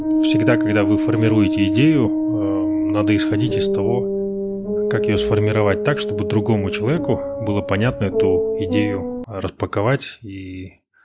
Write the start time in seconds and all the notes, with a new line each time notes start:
0.00 D#4
3.48 G3
4.63 G#3
6.95 C#4
8.11 A3
8.69 B3